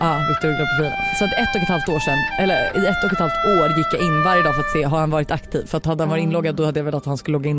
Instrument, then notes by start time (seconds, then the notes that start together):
oboe
0.00 E5
0.40 F5
0.82 G5
1.89 A5
2.30 G5
2.73 F5
3.13 E5
3.98 D5